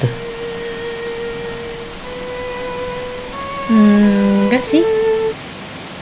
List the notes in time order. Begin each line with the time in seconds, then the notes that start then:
0.00 A#4
2.02 B4
3.31 C#5
4.01 B4
4.67 A4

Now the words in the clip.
gitu? Hmm, enggak sih